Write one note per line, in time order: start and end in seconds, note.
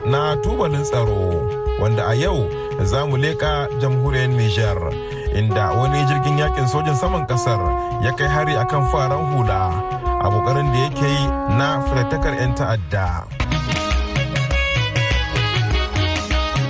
0.00 5.45 G#4
5.48 7.28 F#4
7.28 8.19 F4
8.19 10.01 F#4
10.01 10.91 F4
10.91 12.73 C#4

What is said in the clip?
na tubalin tsaro wanda a yau za mu leƙa jamhuriyar Nijar inda wani jirgin yaƙin sojin saman ƙasar ya kai hari akan faran hula a ƙoƙarin da yake yi na fitattakar 'yan ta'adda.